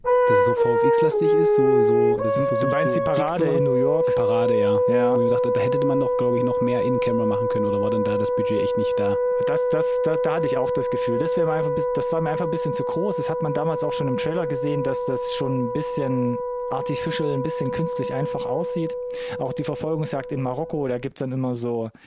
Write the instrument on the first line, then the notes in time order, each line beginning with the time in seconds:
horn
0.04 B4
0.57 A#4
1.11 G#4
2.18 C#5
3.36 B4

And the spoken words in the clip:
dass es so VFX-lastig ist, so, so, das ist versucht, Du meinst so die Parade in New York? Die Parade, ja. Ja. Wo ich mir dachte, da hätte man doch, glaube ich, noch mehr In-Camera machen können oder war denn da das Budget echt nicht da? Das, das, da, da hatte ich auch das Gefühl. Das, wäre mir einfach, das war mir einfach ein bisschen zu groß. Das hat man damals auch schon im Trailer gesehen, dass das schon ein bisschen artificial, ein bisschen künstlich einfach aussieht. Auch die Verfolgungsjagd in Marokko, da gibt's dann immer so